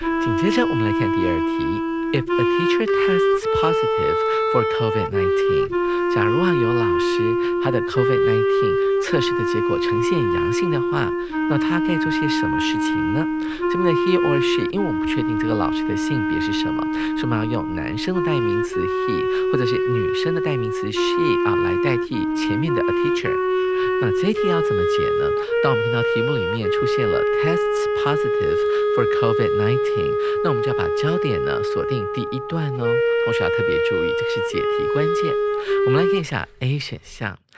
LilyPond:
\new Staff \with { instrumentName = "clarinet" } { \time 4/4 \tempo 4 = 53 e'2 f'8 g'8 a'4~ | a'8 g'8 f'2 g'4 | f'2 dis'2 | f'4 dis'2. |
f'8 fis'2 f'4 dis'8 | f'8 fis'4 gis'4 ais'4 gis'8~ | gis'1~ | gis'4 ais'4. gis'4 g'8 | }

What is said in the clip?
紧接着我们来看第二题。If a teacher tests positive for COVID-19，假如啊有老师他的 COVID-19 测试的结果呈现阳性的话，那他该做些什么事情呢？这边的 he or she，因为我们不确定这个老师的性别是什么，所以我们要用男生的代名词 he，或者是女生的代名词 she 啊来代替前面的 a teacher。那这题要怎么解呢？当我们看到题目里面出现了 tests positive for COVID-19，那我们就要把焦点呢锁定第一段哦。同时要特别注意，这个是解题关键。我们来看一下 A 选项，